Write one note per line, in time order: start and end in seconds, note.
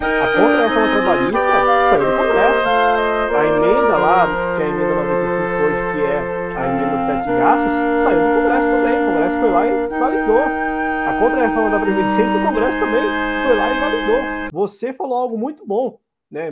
0.00 0.31 D#4
0.00 0.64 A#4
0.00 1.32 D#5
0.00 0.65 G5
0.34 0.67 D4
0.64 1.31 C4
0.64 0.97 D#4
0.64 1.31 G#5
1.01 1.32 F4
1.31 1.97 B3
1.31 2.63 G4
1.31 1.98 D5
1.31 1.65 G5
1.66 1.99 F5
1.98 2.28 C4
1.98 3.61 C5
1.98 2.65 D#5
2.28 2.61 A#3
2.63 3.27 A3
2.63 6.58 F4
2.63 2.96 F5
2.96 3.29 D#5
3.27 3.93 A#3
3.27 3.95 D5
3.61 4.60 A#4
3.95 7.25 F3
3.95 6.59 C5
4.62 7.26 A4
6.58 7.24 C4
6.58 9.88 F5
7.24 9.89 A#3
7.24 9.88 D4
7.24 12.52 A#4
9.88 11.87 D#4
9.88 14.50 D#4
9.88 11.84 G5
11.84 12.53 G3
11.84 12.49 A#5
12.51 14.50 G#3
12.51 14.50 C5
12.51 14.49 G#5